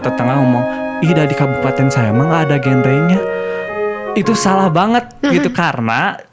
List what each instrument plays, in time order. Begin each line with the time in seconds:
0.00 tuba C4, trombone D#4, horn D#5, trumpet G#5
1.03 tuba C#4, trombone G#4, horn C#5, trumpet F5
1.56 tuba B3
2.07 tuba A#3, trombone F#4, trumpet F#5
2.62 tuba G#3, trombone G#4, trumpet F5
3.13 tuba F#3, trombone A#4, trumpet D#5
3.67 tuba G#3, trombone G#4
3.92 horn C5
4.06 trombone F#4
4.21 tuba C#3, trombone F4, horn G#4, trumpet C#5